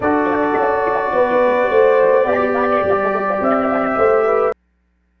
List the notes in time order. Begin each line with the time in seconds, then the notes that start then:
0.00 D4 F#4 A4 D5
0.56 C#4
1.12 B3 B4
1.70 A3 C5
2.25 B3 G4 D5
2.83 G3
3.40 C4 E5
3.96 A3 C5
4.25 B4